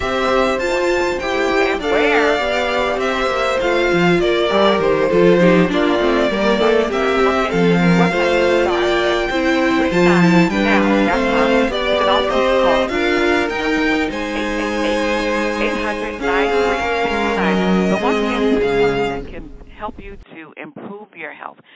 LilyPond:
<<
  \new Staff \with { instrumentName = "violin" } { \time 4/4 \tempo 4 = 100 e''4 a''4 g''4 f''4~ | f''4 e''4 f''4 d''4 | c''4. d''2 e''8~ | e''8 f''2 g''4.~ |
g''8 a''4 g''8 f''4. d''8~ | d''8 dis''4 f''4 g''4 gis''8~ | gis''2. f''4~ | f''4 dis''2 f''4 | }
  \new Staff \with { instrumentName = "violin" } { \time 4/4 c''2. d''4~ | d''4 c''2 ais'4~ | ais'8 a'8 g'8 f'4 ais'8 a'8 g'8~ | g'8 a'8 ais'8 c''4 d''4 c''8~ |
c''4. b'4 c''4 d''8~ | d''8 c''4 ais'2 c''8~ | c''2. gis'4 | ais'2 gis'2 | }
  \new Staff \with { instrumentName = "viola" } { \time 4/4 g'4 f'4 g'4 a'4 | g'2 f'4. g'8~ | g'8 f'8 dis'8 d'8 c'8 ais4 c'8~ | c'4. f'2 e'8~ |
e'8 f'8 e'8 d'4 c'4 g'8~ | g'4. f'4 dis'4.~ | dis'2. cis'4~ | cis'2 c'4 gis4 | }
  \new Staff \with { instrumentName = "cello" } { \time 4/4 c'4 f'4 e'4 d'4 | b4 c'8 ais8 a8 f8 ais8 g8 | dis8 f4 ais8 a8 g8 a8 ais8 | c'8 f4 a4 ais4 c'8~ |
c'8 f4 g4 a4 b8~ | b8 c'4 d'4 dis'4 gis8~ | gis2. cis'8 c'8 | ais8 gis8 fis4 gis4 cis4 | }
>>